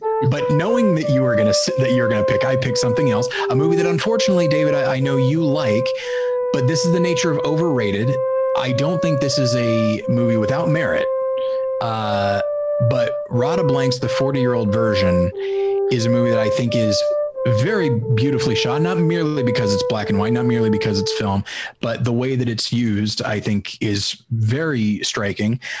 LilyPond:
\new Staff \with { instrumentName = "horn" } { \time 4/4 \tempo 4 = 90 a'8 b'8 c''8 d''4 c''4. | b'4 g'4 c''4. b'8 | c''4 b'2. | c''4 cis''4 d''4 c''4~ |
c''2 d''2 | b'4 c''8 b'8 c''4 g'4 | c''4 d''4 c''8 ais'8 a'4~ | a'4 b'4 a'2 | }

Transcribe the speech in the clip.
but knowing that you were gonna that you're gonna pick, I picked something else. A movie that unfortunately, David, I, I know you like, but this is the nature of overrated. I don't think this is a movie without merit. Uh, but Radha Blank's the 40 year old version is a movie that I think is very beautifully shot, not merely because it's black and white, not merely because it's film, but the way that it's used, I think, is very striking.